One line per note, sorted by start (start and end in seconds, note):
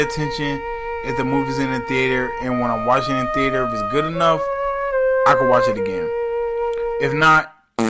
0.00 2.44 A#4
2.46 4.11 D#5
4.12 4.92 C#5
4.92 5.74 C5
5.75 7.39 A#4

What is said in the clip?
attention if the movie's in the theater and when I'm watching in theater, if it's good enough, I could watch it again. If not,